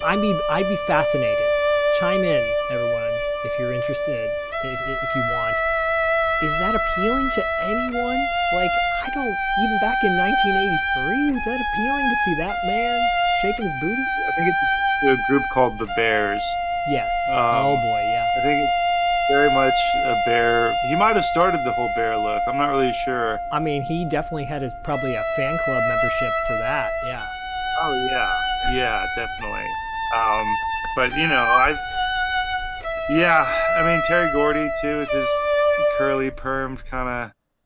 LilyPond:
\new Staff \with { instrumentName = "violin" } { \time 4/4 \tempo 4 = 53 d''1 | e''2. f''4 | g''2 gis''4 f''4 | g''2 f''2~ |
f''1~ | f''2 e''2 | fis''2 a''4. g''8 | fis''4 e''2 d''4 | }